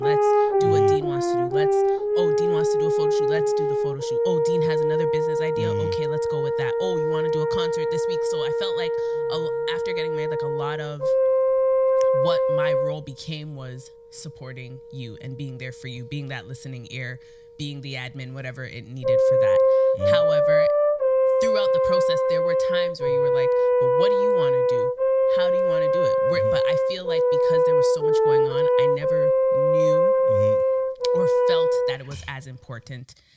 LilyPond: \new Staff \with { instrumentName = "horn" } { \time 4/4 \tempo 4 = 60 gis'8 g'8 f'8 g'8 gis'2 | ais'1~ | ais'2. c''4~ | c''4 ais'2.~ |
ais'2. c''4 | d''4 c''2 b'4~ | b'4 c''2 b'4 | a'8 b'8 c''2 b'4 | }